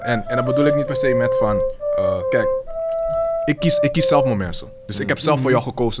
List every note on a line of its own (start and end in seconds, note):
0.00 0.22 F5
0.25 0.45 E5
0.45 0.86 D5
0.86 1.74 C5
1.79 2.19 D5
2.19 2.63 C5
2.67 3.54 E5
3.57 3.96 D5
3.96 4.40 C5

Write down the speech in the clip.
En, en dat bedoel ik niet per se met van, eh, kijk, ik kies, ik kies zelf mijn mensen. Dus ik heb zelf voor jou gekozen.